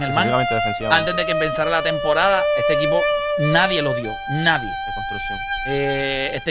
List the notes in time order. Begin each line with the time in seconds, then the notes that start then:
0.00 F5
0.80 D#5
1.61 D5
4.03 G5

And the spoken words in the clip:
Germán. Antes de que empezara la temporada, este equipo nadie lo dio, nadie. de construcción. Eh, este